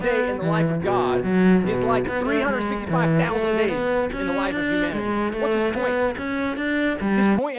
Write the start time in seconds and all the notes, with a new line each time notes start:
0.00 B3
0.41 E3
0.82 B2
1.23 F#3
1.63 B2
2.08 B3
2.25 A3
2.45 G#3
2.89 E3
3.28 A3
3.68 B3
4.12 C#4
4.50 D4
4.92 G#3
5.33 A3
5.74 B3
6.17 C#4
6.56 D4
7.00 G3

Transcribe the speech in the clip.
day in the life of God is like 365,000 days in the life of humanity. What's his point? His point